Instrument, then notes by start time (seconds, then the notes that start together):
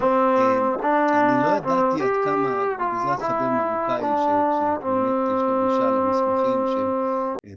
trombone
0.00 C4
0.82 D4
1.62 C4
1.99 G4
2.79 F4
3.20 E4
4.00 D4
4.80 C4